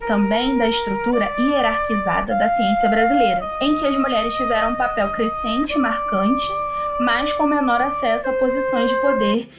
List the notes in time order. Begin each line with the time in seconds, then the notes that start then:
0.01 A#4
1.12 D5
2.29 F5
3.40 D#5
5.69 D5
8.23 C5